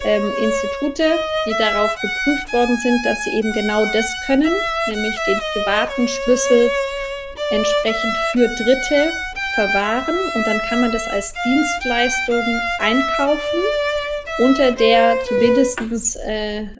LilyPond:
\new Staff \with { instrumentName = "violin" } { \time 4/4 \tempo 4 = 122 cis''2 dis''4 e''4 | fis''4 gis''2 fis''4~ | fis''4 e''4 fis''8 e''8 dis''4 | cis''2. d''4 |
e''4 fis''2 g''4 | e''2. f''4 | g''4 f''4 e''4 d''4~ | d''4 e''4 c''4 b'4 | }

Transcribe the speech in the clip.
ähm, Institute, die darauf geprüft worden sind, dass sie eben genau das können, nämlich den privaten Schlüssel entsprechend für Dritte verwahren. Und dann kann man das als Dienstleistung einkaufen unter der zumindest äh,